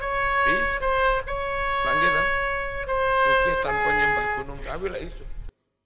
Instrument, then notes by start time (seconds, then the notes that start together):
oboe
0.00 C#5
0.80 C5
1.26 C#5
2.87 C5
3.66 G#4